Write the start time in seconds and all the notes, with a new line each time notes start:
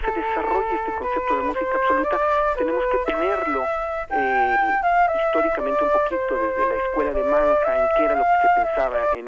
0.02 A4
1.02 B4
1.54 C5
2.03 D5
2.55 B4
3.05 E5
4.10 G5
4.83 F5
5.07 E5
5.58 D5
6.10 C5
7.13 D5
7.64 E5
8.14 F5
8.64 E5
8.92 D5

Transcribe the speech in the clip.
se desarrolla este concepto de música absoluta? Tenemos que tenerlo eh, históricamente un poquito desde la escuela de Mannheim, que era lo que se pensaba en